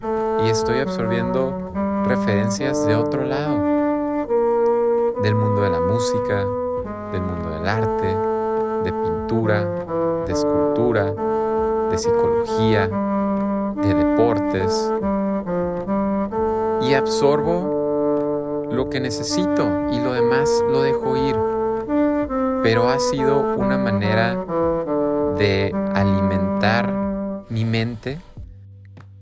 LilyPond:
\new Staff \with { instrumentName = "bassoon" } { \time 4/4 \tempo 4 = 70 a4 fis4 g4 d4 | d'4 ais4 b2 | gis4 a2 f8 e8 | d4 a4 ais8 a8 g4 |
d'4 a8 g8 f8 g8 a4~ | a8 d2 d'4 ais8~ | ais8 a4 d'8 c'8 b8 a8 g8 | fis8 e8 d4 g2 | }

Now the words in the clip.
y estoy absorbiendo referencias de otro lado, del mundo de la música, del mundo del arte, de pintura, de escultura, de psicología, de deportes, y absorbo lo que necesito y lo demás lo dejo ir. Pero ha sido una manera de alimentar mi mente.